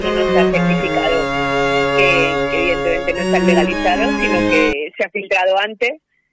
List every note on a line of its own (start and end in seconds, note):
0.00 0.27 G#3
0.00 0.53 F#4
0.00 0.51 C5
0.00 0.53 D#5
0.28 0.53 F#3
0.51 0.79 F3
0.51 3.16 G#4
0.51 4.19 C#5
0.51 3.14 F5
0.81 1.07 D#3
1.07 3.18 C#3
3.14 3.69 F#3
3.14 3.43 F#4
3.14 3.67 A#5
3.43 3.69 F4
3.69 4.73 G#3
3.69 3.93 D#4
3.69 4.48 G#5
3.93 4.19 C#4
4.20 4.73 D#4
4.20 4.72 C5
4.48 4.73 F#5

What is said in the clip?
no nos ha certificado que, que evidentemente no están legalizados, sino Mm. que se ha filtrado antes